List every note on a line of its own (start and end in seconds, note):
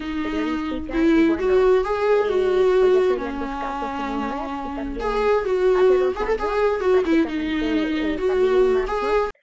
0.00 0.90 D#4
0.93 1.38 E4
1.38 1.84 F#4
1.84 2.29 G#4
2.29 3.17 F#4
3.17 4.99 C#4
5.00 5.44 G#4
5.44 6.13 F#4
6.15 6.26 G#4
6.26 6.38 A4
6.38 6.80 G#4
6.80 7.03 F#4
7.05 7.27 E4
7.27 8.17 D#4
8.17 8.85 F#4
8.87 9.31 G#4